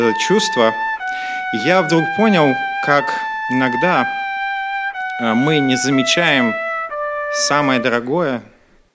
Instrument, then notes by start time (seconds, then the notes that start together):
trumpet
0.00 A5
0.99 F#5
1.97 G5
2.98 A5
3.94 G5
4.93 F#5
5.91 E5
6.90 D5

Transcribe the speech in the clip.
это чувство. И я вдруг понял, как иногда а, мы не замечаем самое дорогое,